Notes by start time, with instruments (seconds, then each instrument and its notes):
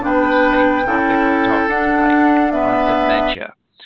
0.00 bassoon B3, clarinet D4, oboe B4, flute G5
0.86 bassoon C#4, clarinet E4, oboe A4
1.67 bassoon D4, clarinet D4, flute F#5
2.51 clarinet B3, oboe B4, flute E5